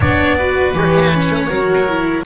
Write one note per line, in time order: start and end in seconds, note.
0.00 0.74 B3
0.00 0.39 D4
0.00 0.37 C#5
0.00 0.73 D5
0.37 0.74 F#4
0.37 1.49 B4
0.74 1.49 E3
0.74 1.11 G4
0.74 2.23 C#5
1.14 1.49 C#4
1.49 2.23 F#3
1.49 1.87 F#4
1.49 2.23 A#4
1.88 2.23 E4